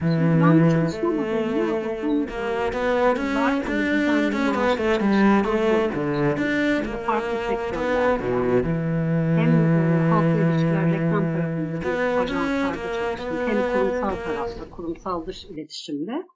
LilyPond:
\new Staff \with { instrumentName = "cello" } { \time 4/4 \tempo 4 = 132 e2 a2~ | a4 ais4 b4 cis'4 | d'4. cis'8 b8 a8 g4 | a4 d4 d'4 ais4~ |
ais4 b4 b,4 e4~ | e1~ | e2 b4 cis'4 | ais4 b2 ais4 | }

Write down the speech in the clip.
Şimdi ben bu çalışma modeline uzun e, yıllar hani düzenli maaşlı çalıştıktan sonra geçtim. Hem de farklı sektörlerde yani hem e, halkla ilişkiler reklam tarafında bir ajanslarda çalıştım. Hem kurumsal tarafta, kurumsal dış iletişimde.